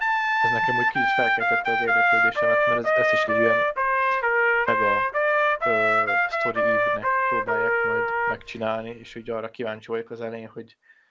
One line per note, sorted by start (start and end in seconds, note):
0.00 0.93 A5
0.94 1.39 G5
1.39 1.63 F5
1.64 1.87 G5
1.87 2.33 F5
2.35 2.82 D5
2.84 3.27 D#5
3.27 3.74 D5
3.76 4.22 C5
4.22 4.66 A#4
4.66 5.12 C5
5.13 5.59 D5
5.60 6.07 E5
6.07 6.30 F5
6.31 6.55 E5
6.55 7.01 D5
7.03 7.47 C5
7.47 8.40 A#4